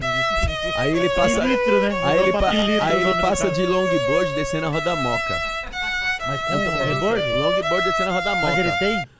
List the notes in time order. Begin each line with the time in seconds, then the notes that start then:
0.01 E5
0.47 D#5
0.94 C#5
1.42 B4
1.90 C#5
2.39 D#5
2.86 E5
3.31 C#5
4.72 E5
5.72 F#5
6.19 E5
7.15 D5
7.62 E5
8.09 F5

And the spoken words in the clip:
Pilito. Aí ele passa. Pilitro, né? Aí ele, pa- pilitro aí ele passa de longboard descendo a roda moca. Mas com Eu tô longboard? sério. Longboard descendo a roda moca. Mas ele tem?